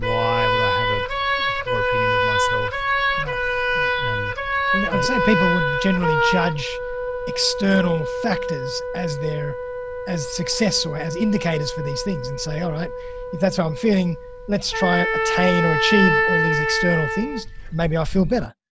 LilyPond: \new Staff \with { instrumentName = "oboe" } { \time 4/4 \tempo 4 = 110 b'2 cis''4 b'4~ | b'4 cis''4 b'2 | cis''4 b'2 ais'4 | b'1~ |
b'1~ | b'1~ | b'2. a'4~ | a'1 | }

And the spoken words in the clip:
Why would i have a, a poor opinion of myself? Right right. Um, well i'd say people would generally judge external factors as their as success or as indicators for these things and say all right if that's how i'm feeling let's try and attain or achieve all these external things. Maybe i feel better